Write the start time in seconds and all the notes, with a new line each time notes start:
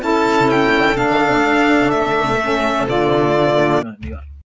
0.00 C#4 E4 A4 A5
0.50 G5
0.94 D4 F5
1.90 A3 E5
2.40 C#4
2.87 D3 F4 D5